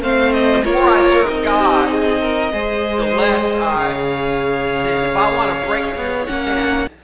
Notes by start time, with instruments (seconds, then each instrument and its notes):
0.00 cello A3, viola C4, violin C5 F5
0.32 violin D#5
0.64 cello A#3, viola F4, violin A#4 C#5
1.25 cello C4, viola D#4, violin D#5
1.58 violin G4
1.90 violin G#4
2.21 violin A#4
2.52 cello G#3, viola G#4, violin C5
3.75 cello C#3, violin C#5 F5
5.63 cello C#4
5.95 cello B3
6.25 cello A#3, viola C#4, violin F#5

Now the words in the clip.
The more I serve God, the less I sin. If I want to break through from sin,